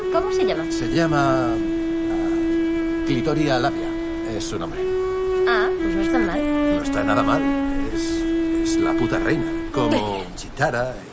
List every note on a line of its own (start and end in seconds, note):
0.00 0.53 F#4
0.54 4.74 E4
4.74 5.78 F#4
5.78 6.31 E4
6.32 6.82 D4
6.82 7.88 C#4
7.92 9.72 E4
9.72 9.99 D4